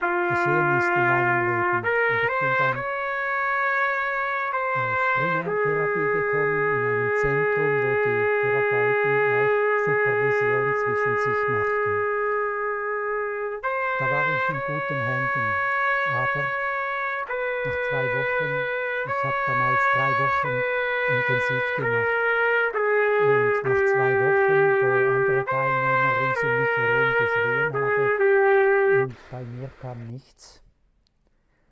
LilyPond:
\new Staff \with { instrumentName = "trumpet" } { \time 4/4 \tempo 4 = 66 f'2 ais'8 c''8 cis''4~ | cis''4 c''4 gis'2~ | gis'1~ | gis'2. c''4 |
cis''2. b'4~ | b'4 cis''4. b'4. | ais'4 gis'4 g'2 | c''4 ais'4. gis'8 g'4 | }